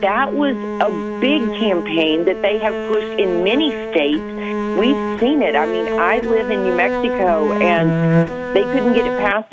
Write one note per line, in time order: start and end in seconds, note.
0.00 2.05 G#3
2.05 4.12 A3
4.15 5.18 G#3
5.20 6.23 A3
6.24 7.26 B3
7.26 7.77 G#3
7.77 8.28 E3
8.28 9.31 B3